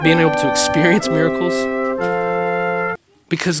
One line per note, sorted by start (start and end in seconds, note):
0.00 1.01 B3
0.00 1.01 D5
0.00 0.98 G5
0.06 1.04 D4
0.99 1.98 C4
0.99 1.97 G4
0.99 2.95 C5
0.99 1.97 E5
1.97 2.95 F3
1.97 2.95 A4
1.97 2.95 F5